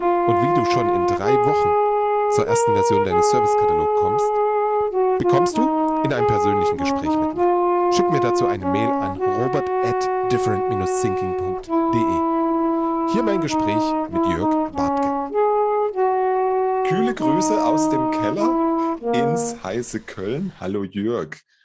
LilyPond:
\new Staff \with { instrumentName = "saxophone" } { \time 4/4 \tempo 4 = 98 f'2 gis'2 | ais'4 gis'2. | fis'8 f'8 dis'4 gis'4 cis'8 dis'8 | f'2 cis'4 fis'4~ |
fis'2. e'4~ | e'2 dis'4 e'8 dis'8 | cis'4 gis'4 fis'2 | dis'2 e'4 ais4 | }